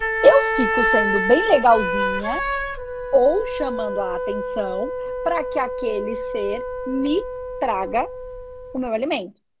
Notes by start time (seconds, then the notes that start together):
0.00 A4
1.69 B4
2.22 C#5
2.77 B4